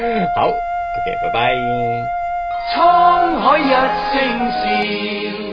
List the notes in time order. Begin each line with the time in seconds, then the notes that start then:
0.00 F5
2.87 F#5
3.40 G#5
4.37 F#5